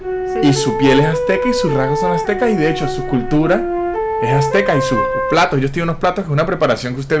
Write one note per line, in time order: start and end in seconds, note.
0.00 0.55 F#4
0.55 1.11 A4
1.11 1.67 B4
1.67 2.24 A4
2.24 3.38 F#4
3.40 3.94 F4
3.94 4.51 A4
4.51 5.35 C5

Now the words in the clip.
Sí. y su piel es azteca y sus rasgos son aztecas y de hecho su cultura es azteca y sus platos, ellos tienen unos platos que es una preparación que usted